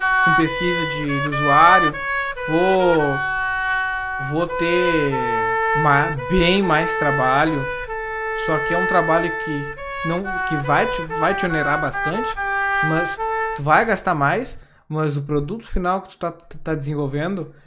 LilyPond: \new Staff \with { instrumentName = "oboe" } { \time 4/4 \tempo 4 = 141 fis'4 b'4. cis''8 d''4~ | d''8 cis''4 b'4 ais'8 fis'4~ | fis'2~ fis'8 b'4. | a'2~ a'8 b'4 a'8~ |
a'4. b'4 a'4.~ | a'2. cis''4 | fis'4 b'4 a'8 g'8 fis'4 | g'8 a'8 g'2 a'4 | }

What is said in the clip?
com pesquisa de, de usuário, vou, vou ter ma, bem mais trabalho. Só que é um trabalho que não que vai te, vai te onerar bastante, mas tu vai gastar mais, mas o produto final que tu tá, tá desenvolvendo